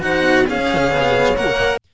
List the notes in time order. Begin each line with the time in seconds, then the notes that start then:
0.00 D#4 F#4 C5 F#5
0.46 C#4 G#4 C#5 F5
0.91 B3
1.36 A#3 A#4 F#5